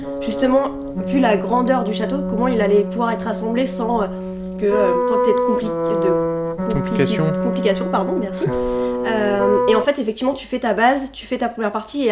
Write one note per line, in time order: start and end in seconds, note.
0.00 0.94 C#3
0.94 4.68 F#3
4.68 5.61 B3
5.61 6.55 E3
6.56 8.44 F#3
8.44 9.36 B2
9.36 9.83 B3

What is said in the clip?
justement, vu la grandeur du château, comment il allait pouvoir être assemblé sans euh, que euh, sans que t'aies de, compli- de Complications. complications, pardon, merci. Euh, et en fait, effectivement, tu fais ta base, tu fais ta première partie et